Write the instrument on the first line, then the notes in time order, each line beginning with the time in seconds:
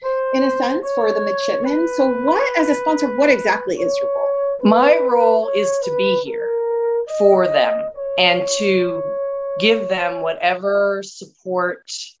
horn
0.02 C5
0.81 C#5
1.64 B4
3.75 C#5
4.59 B4
5.42 C#5
5.83 B4
6.26 A#4
7.07 D#5
7.94 C#5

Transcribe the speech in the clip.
in a sense for the midshipmen. So, what, as a sponsor, what exactly is your role? My role is to be here for them and to give them whatever support